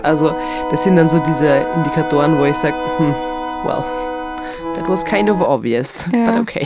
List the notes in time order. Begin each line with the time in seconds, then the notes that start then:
0.00 B3 D#4 B4 F#5
4.57 E3 E4 G#5
5.03 D#4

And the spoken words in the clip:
Also das sind dann so diese Indikatoren, wo ich sage, hm, well, that was kind of obvious, but okay.